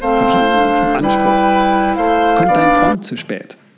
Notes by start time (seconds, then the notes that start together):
0.00 A3 C4 C5 F5
0.50 D4
0.99 G3 E4 B4 G5
1.95 A3 C5 F5
2.47 B3 D4 D5